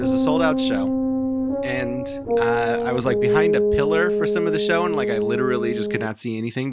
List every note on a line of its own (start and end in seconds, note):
0.00 1.49 C4
1.49 2.25 C#4
2.27 3.03 A#3
3.05 6.06 G#3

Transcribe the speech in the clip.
as a sold out show, and uh, I was like behind a pillar for some of the show, and like I literally just could not see anything.